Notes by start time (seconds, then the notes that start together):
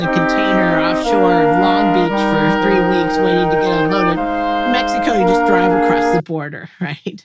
0.00 C4 D#4 G4 D#5
1.03 A#3 D4 A#4 F5
1.59 G#3
2.08 G3 D#4 G5
2.59 F3
3.14 D#3
3.64 C5
3.88 D5
4.15 G#3 C5 F5
5.17 A#3 D4 A#4
5.69 G#4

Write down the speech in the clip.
a container offshore of long beach for three weeks waiting to get unloaded. In mexico you just drive across the border right?